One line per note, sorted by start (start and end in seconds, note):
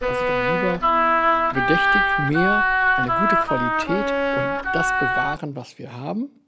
0.01 0.78 B3
0.81 1.54 E4
1.54 2.31 G4
2.33 3.07 F#4
3.07 3.45 E4
3.46 3.85 D#4
3.86 4.63 C#4
4.64 5.36 F#4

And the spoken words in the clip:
Also dann lieber bedächtig mehr eine gute Qualität und das bewahren, was wir haben,